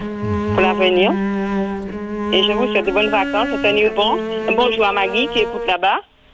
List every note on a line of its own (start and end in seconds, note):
0.00 0.91 G#3
0.91 1.87 G3
1.91 2.85 G#3
2.85 3.80 C#4
3.83 4.78 A3
4.78 5.72 A#3